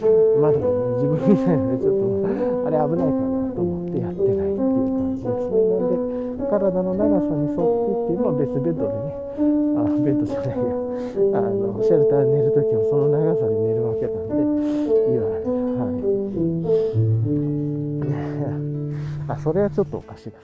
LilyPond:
\new Staff \with { instrumentName = "tuba" } { \time 4/4 \tempo 4 = 101 a4 b4 c'4 g4 | b4 c'4 f4 g8. c'16~ | c'8. b8 a8 b4 cis'4 d'16~ | d'8. ais4 b4 cis'4 d'16~ |
d'4~ d'16 cis'8 b4 g4 a16~ | a1 | d'4 a4 b4 g8 e8 | a8 a,8 d2. | }